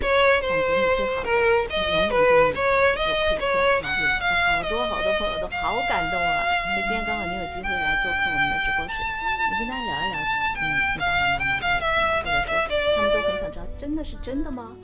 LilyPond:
\new Staff \with { instrumentName = "violin" } { \time 4/4 \tempo 4 = 142 cis''4 c''2 ais'4 | dis''4 b'4 cis''4 dis''4 | cis''4 fis''4 f''4 dis''4~ | dis''4 f''2.~ |
f''2 g''2~ | g''4 a''2 ais''4 | a''4 g''4 f''4 g''8 f''8 | e''4 f''8 e''8 d''2 | }